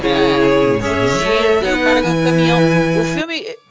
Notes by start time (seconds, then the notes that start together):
0.00 C#3 E4 G#4 C#5
0.80 C#4 G#4 C#5 E5
1.22 A3 A4
1.63 B3 D#4 B4 F#5
2.01 E3 E4 G#5